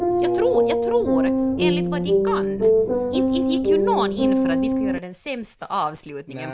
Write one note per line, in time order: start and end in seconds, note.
0.00 0.52 F4
0.52 1.04 A#3
1.05 1.57 C4
1.58 2.06 F3
2.06 2.58 G3
2.60 2.86 A3
2.88 3.12 B3
3.12 3.64 C4
3.64 4.16 G3
4.17 4.96 C4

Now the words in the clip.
Jag Ja. tror, jag tror, enligt vad de kan. Inte, inte gick ju någon in för att vi ska göra den sämsta avslutningen Nej.